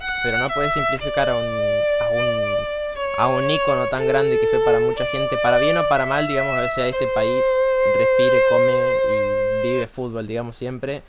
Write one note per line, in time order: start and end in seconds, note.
0.00 0.48 F#5
0.48 0.97 E5
1.00 2.95 D5
2.95 3.93 C#5
3.97 4.96 A4
4.96 5.94 D5
5.95 6.92 E5
6.92 9.85 C5